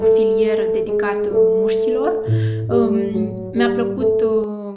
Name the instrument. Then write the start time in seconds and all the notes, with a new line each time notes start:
tuba
0.00 A3
0.86 G#3
1.31 A3
2.26 A2
2.69 G3
3.12 F#3
3.55 G3
4.00 A3